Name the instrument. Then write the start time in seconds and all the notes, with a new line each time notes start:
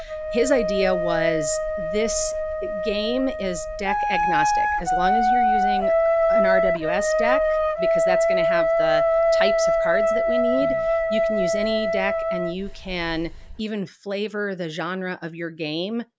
flute
0.00 D#5
3.84 G#5
4.84 F#5
5.81 E5
6.80 D#5
7.74 E5